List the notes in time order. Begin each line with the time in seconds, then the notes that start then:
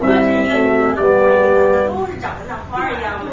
0.00 G3 C4 E4 E5
0.49 A3 F#4
0.94 G3 B3 G4 D5